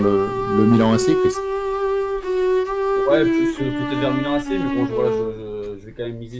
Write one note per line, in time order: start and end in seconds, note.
0.00 0.89 G4
0.90 1.33 F#4
1.33 2.21 G4
2.23 2.65 F#4
2.65 3.09 G4
3.09 3.54 E4
3.57 4.45 D4
4.45 4.89 C#4
4.89 5.34 A3